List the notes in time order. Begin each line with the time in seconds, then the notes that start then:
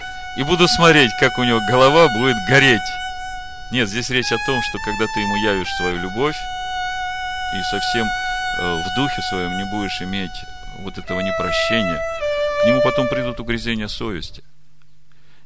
0.00 F#5
4.20 G#5
4.76 A5
5.64 G5
5.94 F#5
11.07 E5
12.20 D5